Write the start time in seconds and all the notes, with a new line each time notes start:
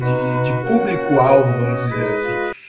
0.00 B3 D#4 F#4 B4
0.63 A#3 C#4 F#5
1.23 B3 D#5
1.57 C#4
1.90 G#3 D#4 B4
2.22 F4